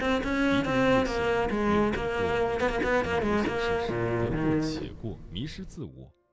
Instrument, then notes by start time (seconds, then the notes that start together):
cello
0.00 C4
0.24 C#4
0.65 C4
1.06 A#3
1.50 G#3
1.95 A#3
2.60 B3
2.69 A#3
2.83 B3
3.05 A#3
3.22 G#3
3.47 A#3
3.88 A#2
4.32 D#3